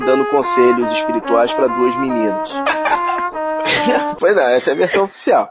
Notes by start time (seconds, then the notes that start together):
0.00 G#4
0.42 F4
0.80 D#4
1.23 C#4
1.48 D#4
1.68 F4
2.08 D#4
2.50 C#4
2.69 D#4
2.90 F4
3.33 D#4
3.75 D4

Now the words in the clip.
dando conselhos espirituais para duas meninas. pois é, essa é a versão oficial.